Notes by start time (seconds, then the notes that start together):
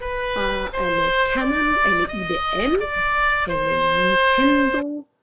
0.00 B4
0.72 C5
1.39 D5
2.08 D#5
2.80 D5
3.48 C5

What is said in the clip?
eller Cannon, eller IBM, eller Nintendo,